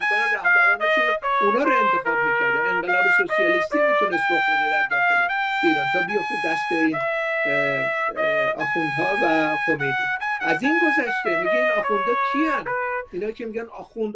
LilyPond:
\new Staff \with { instrumentName = "trumpet" } { \time 4/4 \tempo 4 = 147 gis''4 f''4 dis''4 cis''4 | c''4 ais'2 f''4 | dis''4 d''4 g''2 | f''4 g''2 gis''4~ |
gis''4 e''2. | dis''4 gis''2. | fis''4 gis''8 fis''8 gis''4 fis''8 e''8 | dis''4 cis''2 b'4 | }